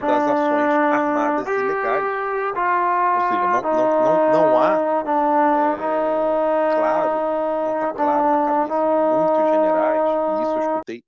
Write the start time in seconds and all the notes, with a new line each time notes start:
0.01 D4
1.45 G4
2.55 F4
3.62 D#4
5.05 D4
5.78 D#4
7.97 D4
8.68 D#4